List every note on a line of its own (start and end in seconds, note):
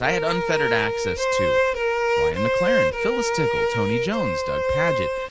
0.03 1.17 A#4
1.17 1.74 C5
1.74 2.33 A#4
2.35 2.91 C5
2.91 4.09 A#4
4.11 5.29 C5